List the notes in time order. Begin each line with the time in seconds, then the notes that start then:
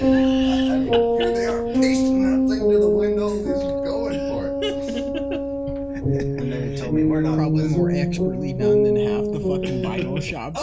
0.00 C4
0.88 A#3
1.73 C4
2.59 G#3
3.45 C#4
6.04 C#3
6.88 D#3
7.74 F3
8.18 F#3
8.58 G#3
9.42 F#3